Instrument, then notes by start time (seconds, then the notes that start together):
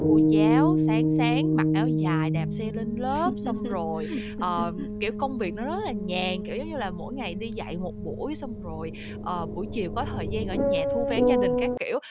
tuba
0.00 D#3
2.34 G#3
10.56 C#4
11.17 B3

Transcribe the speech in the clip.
cô giáo sáng sáng mặc áo dài đạp xe lên lớp xong rồi uh, kiểu công việc nó rất là nhàn kiểu giống như là mỗi ngày đi dạy một buổi xong rồi uh, buổi chiều có thời gian ở nhà thu vén gia đình các kiểu